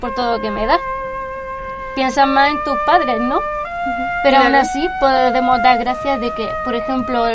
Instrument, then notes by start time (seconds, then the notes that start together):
flute
0.03 C5
2.19 D5
3.64 F5
4.36 F#5
5.11 F5
5.84 D#5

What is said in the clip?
por todo lo que me das. Piensas más en tus padres, ¿no? Pero aún Claro. así podemos dar gracias de que, por ejemplo,